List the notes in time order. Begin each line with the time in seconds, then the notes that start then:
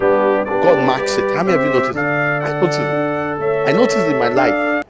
0.00 G3 B3 D4 G4
0.45 B3 D4 G4 D5
0.95 G3 G4 B4
1.44 C4 C5 E5
1.91 D3 A4 D5 F5
2.40 F#5
2.89 D4
3.38 A3 C#5 E5
4.32 D4 D5 F5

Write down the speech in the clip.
God marks it? How many of you noticed it? I noticed it. I noticed in my life.